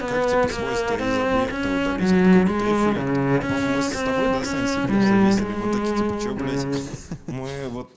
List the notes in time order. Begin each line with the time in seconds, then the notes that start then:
0.00 B3
0.51 A#3
0.99 C4
1.50 C#4
1.99 F#3
2.47 G#3
2.95 C#3
3.41 C#4
3.94 C4
4.44 C#4
4.88 G3
5.39 G#3
6.36 C#3